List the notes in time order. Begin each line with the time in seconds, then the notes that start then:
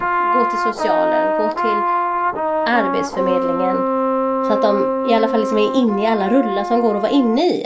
0.00 F4
0.79 D#4
1.55 F4
2.35 D#4
2.72 C#4
3.15 C4
5.87 F4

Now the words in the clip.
gå till socialen, gå till Arbetsförmedlingen. Så att de i alla fall liksom är inne i alla rullar som går att vara inne i.